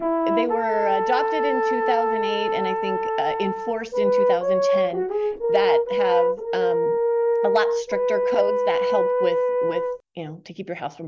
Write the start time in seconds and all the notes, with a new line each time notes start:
0.00 E4
0.48 A4
3.92 B4
4.40 C#5
4.92 F#4
5.09 G#4
5.40 A#4
5.86 B4
6.38 A#4
7.87 B4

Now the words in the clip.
they were adopted in 2008 and I think uh, enforced in 2010 that have um, a lot stricter codes that help with with you know to keep your house from